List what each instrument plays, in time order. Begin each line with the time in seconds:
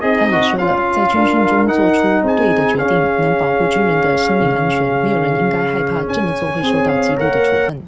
0.00 tuba C4, horn D#4, trombone G#4, trumpet D#5
0.31 trombone F#4
0.57 tuba C#4, horn F4, trombone F4, trumpet F5
1.14 tuba D4, horn A#4
1.66 tuba D#4, trombone D#4, trumpet F#5
2.22 tuba C4, horn G#4, trumpet G#5
2.78 trombone C#4, tuba C#4, trumpet F5
4.40 tuba C#3
6.07 tuba C#4, trumpet G#5
6.61 tuba C4, trombone G#4, horn C#5
6.88 trumpet F5
7.17 tuba A#3, trombone A#4, trumpet F#5